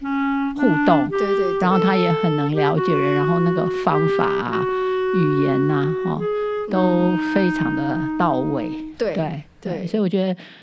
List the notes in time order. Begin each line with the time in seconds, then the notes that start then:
0.00 C#4
0.55 D4
1.09 G4
1.67 A4
2.53 G4
2.74 F#4
3.88 G4
4.48 F#4
6.16 G#4
6.69 D#4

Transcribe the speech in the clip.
互动，对对，对，然后他也很能了解人，然后那个方法啊、语言呐、啊，哈、哦，都非常的到位。对对对，所以我觉得